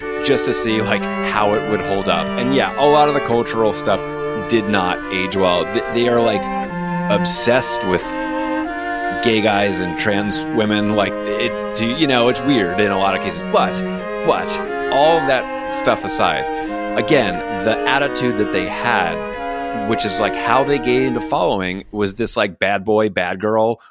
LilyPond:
<<
  \new Staff \with { instrumentName = "flute" } { \time 4/4 \tempo 4 = 90 d''4. e''8 f''4 e''4~ | e''4 d''2. | e''4 f''8 g''8 a''4 ais''4 | a''4 f''4 g''2 |
dis''2 f''2 | dis''2 f''8 g''8 gis''4 | g''4 f''2 dis''4~ | dis''4 f''2 fis''8 gis''8 | }
  \new Staff \with { instrumentName = "violin" } { \time 4/4 a'4 b'8 cis''8 d''2 | cis''4 a'2~ a'8 b'8 | c''2. d''4 | c''4 ais'2. |
c''2 cis''2~ | cis''4 c''8 ais'8 gis'8 ais'8 c''4 | ais'4 c''4 ais'8 gis'8 fis'4 | b'2 ais'2 | }
  \new Staff \with { instrumentName = "cello" } { \time 4/4 fis'4 g'4 a'4 ais'4 | a'8 g'8 f'2. | g'4 c'4 f'2 | dis'4 f'4 dis'2~ |
dis'4 gis'2 ais'4~ | ais'4 gis'8 g'8 f'4 dis'4~ | dis'2 d'4 dis'4 | gis'2 fis'8 f'8 dis'4 | }
  \new Staff \with { instrumentName = "cello" } { \time 4/4 d'4 g4 d4 g4 | a4 d2 d'4 | c'8 ais8 a8 g8 f4 ais4 | c'4 d'4 dis'4 dis4 |
gis2 cis'8 c'8 ais8 gis8 | fis4 gis4 cis'4 c'8 cis'8 | dis'4 gis4 ais4 b8 ais8 | gis4 cis'4 d'4 dis'4 | }
>>